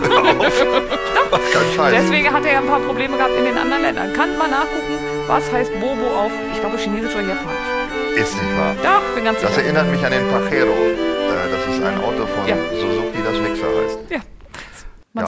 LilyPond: <<
  \new Staff \with { instrumentName = "violin" } { \time 4/4 \tempo 4 = 137 b'8 cis''8 d''4 e''4 d''4 | cis''4 b'2 d''4 | e''4 fis''2.~ | fis''4 e''2. |
fis''4 g''4 fis''4 g''4 | e''2 d''2 | c''4 d''4 e''4 d''4~ | d''2 e''4 c''4 | }
  \new Staff \with { instrumentName = "violin" } { \time 4/4 fis'4 b'4 cis''4 b'4 | ais'4 fis'2 b'4~ | b'8 a'2.~ a'8~ | a'1~ |
a'4 b'4 a'4 b'4 | c''2. b'4 | a'4 g'2.~ | g'4 a'4 b'4 a'4 | }
  \new Staff \with { instrumentName = "viola" } { \time 4/4 d'8 e'8 fis'4 g'4 fis'4~ | fis'8 e'8 d'2 fis'4 | e'4 d'2.~ | d'4 cis'2. |
d'1 | g'4 a'2 g'4 | e'8 f'8 e'8 d'8 c'4 b8 c'8 | d'8 e'8 f'4 e'2 | }
  \new Staff \with { instrumentName = "cello" } { \time 4/4 b,4 b4 ais4 b8 e8 | fis4 b,2 b4 | cis'4 d'2 d4~ | d4 a2. |
d'8 cis'8 b4 c'8 d'8 g4 | c'8 b8 a8 g8 f4 g4 | a4 b4 c'4 g8 a8 | b4 a4 gis4 a4 | }
>>